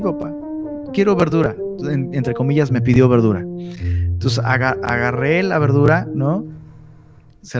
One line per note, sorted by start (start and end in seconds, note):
0.00 0.41 D4
0.41 0.63 D#4
0.64 0.85 D4
0.85 1.08 C4
1.09 1.30 A#3
1.30 1.52 A3
1.56 1.77 G3
1.77 2.21 F3
2.21 2.66 A#3
2.67 3.12 A#2
3.12 3.78 F3
3.78 4.20 F2
4.20 4.65 A#2
4.67 4.88 G3
4.88 5.11 G#3
5.13 5.58 A#3
5.59 6.02 A#2
6.02 6.46 D#3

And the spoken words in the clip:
papá, quiero verdura. Entre comillas, me pidió verdura. Entonces, agarré la verdura, ¿no? Se